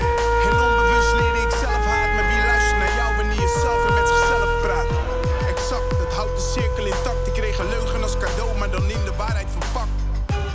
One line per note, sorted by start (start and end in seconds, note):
0.00 1.67 A#4
1.67 3.36 G#4
3.37 5.04 A#4
5.04 9.25 B4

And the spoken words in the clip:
En onbewust leerde ik zelf haat, maar wie luistert naar jou wanneer je zelf weer met zichzelf praat? Exact, het houdt de cirkel intact. Ik kreeg een leugen als cadeau, maar dan de waarheid verpakt.